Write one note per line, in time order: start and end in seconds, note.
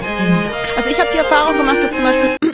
0.00 0.46 C5
0.00 0.97 D#5
0.00 0.48 G#5
0.07 0.51 G#3
0.46 1.44 A#3
0.46 1.17 A#4
0.46 1.45 F5
0.99 1.19 D5
1.19 1.42 G#4
1.19 1.43 C5
1.42 1.67 D#4
1.42 1.65 G4
1.42 1.91 A#4
1.42 1.91 G5
1.69 1.92 D4
1.69 1.88 F4
1.88 2.37 C4
1.88 2.35 D#4
1.88 2.37 C5
1.88 2.37 G#5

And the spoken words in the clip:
ist genial. Also ich habe die Erfahrung gemacht, dass zum Beispiel